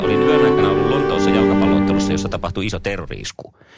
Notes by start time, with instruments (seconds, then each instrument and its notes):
0.00 cello D3, viola C4, violin F#4 A4
0.58 viola A#3, violin G4
1.12 cello G2, violin D4